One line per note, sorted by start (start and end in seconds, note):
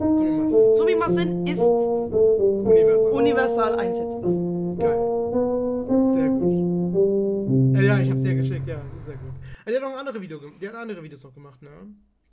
0.00 0.51 D#4
0.51 1.04 A3
1.07 1.57 F3
1.57 2.10 A#3
2.12 2.38 A3
2.38 2.64 G3
2.64 3.16 A3
3.16 4.23 A#3
4.23 4.77 F3
4.78 5.32 A#3
5.32 5.85 B3
5.88 6.40 C4
6.40 6.93 F3
6.93 7.47 G3
7.47 8.54 C3